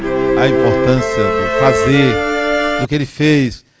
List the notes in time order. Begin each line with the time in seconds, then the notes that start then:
0.00 C3 E4 G4 C5
0.95 A3 A4 C5 E5
1.90 D4 D5 F5